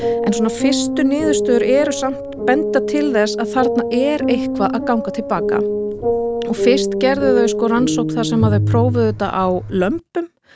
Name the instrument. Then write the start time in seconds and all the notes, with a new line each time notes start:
tuba
0.00 A#3
0.59 C4
1.19 G#3
1.77 C#4
2.38 G#3
3.58 A#3
4.19 C4
4.79 C#4
5.36 G#3
6.01 A#3
6.56 G3
7.20 G#3
7.77 D#3
8.39 G#2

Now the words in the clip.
en svona fyrstu niðurstöður eru samt benda til þess að þarna er eitthvað að ganga tilbaka. Og fyrst gerðu þau sko rannsók þar sem að þau prófuðu þetta á lömpum